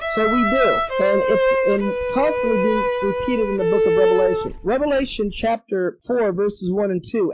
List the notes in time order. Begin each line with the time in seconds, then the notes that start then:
0.00 E5
0.89 C5
1.80 B4
3.58 A4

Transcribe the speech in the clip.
So we do. And it's in constantly being repeated in the book of Revelation. Revelation chapter 4 verses 1 and 2.